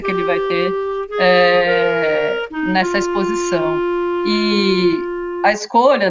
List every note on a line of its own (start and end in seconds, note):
0.02 1.08 G4
1.08 1.64 G#4
1.65 2.49 A#4
2.50 2.78 D#4
2.79 5.56 F4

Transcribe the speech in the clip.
que ele vai ter é, nessa exposição. E a escolha